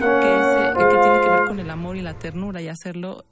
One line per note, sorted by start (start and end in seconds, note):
0.00 0.76 A#3
0.00 0.74 C#4
0.00 0.73 C#5
0.00 0.76 F#5
0.73 1.53 G#3
0.73 1.50 F4
0.73 1.49 C5
0.73 1.54 F5